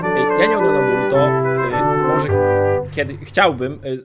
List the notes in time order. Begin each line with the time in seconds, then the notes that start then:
0.00 F#3 D4 A4 D5
0.29 C5
0.57 G3 G4 B4
1.13 C3 E4 A4
1.44 B4
1.57 C5
1.70 D3 D4 F#4 A4
2.01 C4
2.26 G2 B3 D4 G4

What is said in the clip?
y, ja nie oglądam Boruto, y, może kiedy chciałbym